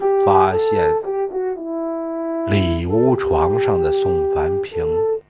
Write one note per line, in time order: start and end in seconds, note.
0.00 0.51 G4
0.51 1.03 A4
1.04 1.30 G4
1.31 1.55 F#4
1.55 2.86 E4
2.88 3.13 A4
3.13 4.69 G4
4.71 5.21 A4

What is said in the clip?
发现。里屋床上的宋凡平，